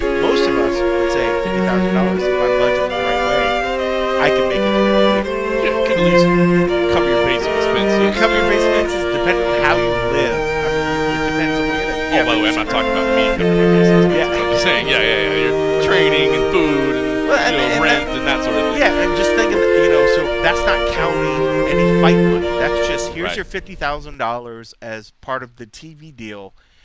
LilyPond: <<
  \new Staff \with { instrumentName = "violin" } { \time 4/4 \tempo 4 = 83 cis''2. d''4 | f''4~ f''16 dis''4 d''4 c''8.~ | c''4~ c''16 d''4 dis''4 f''8 dis''16~ | dis''16 d''2 g''4.~ g''16~ |
g''4. f''4 dis''4 d''8~ | d''8 dis''2.~ dis''8 | f''4 dis''4 d''4 c''4 | d''4 c''2 d''4 | }
  \new Staff \with { instrumentName = "violin" } { \time 4/4 gis'4 ais'2 b'4 | d''4 c''4~ c''16 b'4 c''8.~ | c''4~ c''16 ais'2 c''8.~ | c''16 ais'2.~ ais'8.~ |
ais'4. c''4 a'4 ais'8~ | ais'1~ | ais'4. a'8 ais'4 a'4 | ais'2 a'4 ais'4 | }
  \new Staff \with { instrumentName = "viola" } { \time 4/4 f'2 fis'2 | g'1~ | g'16 f'2 g'4 f'8.~ | f'2~ f'16 dis'4.~ dis'16~ |
dis'4. c'4 f'4.~ | f'8 g'2.~ g'8 | d'4 dis'4 f'2~ | f'4 g'4 f'2 | }
  \new Staff \with { instrumentName = "cello" } { \time 4/4 cis'4 ais4 fis4 b4~ | b4 c'4~ c'16 g4 a8.~ | a16 f4 ais4 a8 g8 a8.~ | a16 ais4 ais,4 dis4.~ dis16~ |
dis16 dis'4~ dis'16 a4 f4 ais8~ | ais8 dis2~ dis8 dis'4 | ais4 c'4 d'8 dis'8 f'4 | ais4 dis4 f4 ais4 | }
>>